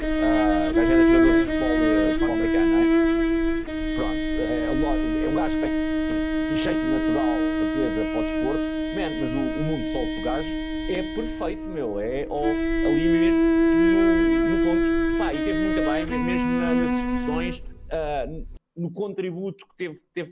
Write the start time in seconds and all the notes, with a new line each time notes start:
0.00 D#4
0.73 E4
1.46 D#4
2.18 E4
3.67 D#4
12.42 E4
15.32 D#4
16.09 B3